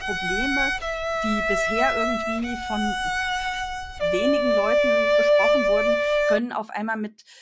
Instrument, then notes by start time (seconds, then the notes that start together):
violin
0.00 F#5
0.80 E5
2.43 F#5
4.00 D5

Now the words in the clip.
Probleme, die bisher irgendwie von wenigen Leuten besprochen wurden, können auf einmal mit